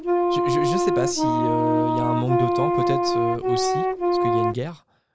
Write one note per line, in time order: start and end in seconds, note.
0.00 1.13 F4
1.13 2.24 D#4
2.24 3.37 F4
3.38 3.94 F#4
3.96 4.52 F4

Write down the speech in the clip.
Je, je, je sais pas si il y a un manque de temps, peut-être euh, aussi, parce qu'il y a une guerre.